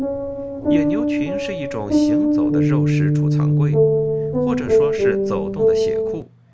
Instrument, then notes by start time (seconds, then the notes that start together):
tuba
0.00 C#4
0.64 D4
1.25 C#4
1.90 D4
2.49 D3
3.72 A3
4.33 B3
4.68 A3
4.98 G3
5.57 A3